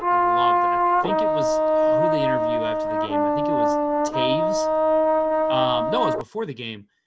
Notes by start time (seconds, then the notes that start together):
0.00 F4
1.07 D#4
3.08 D4
4.11 D#4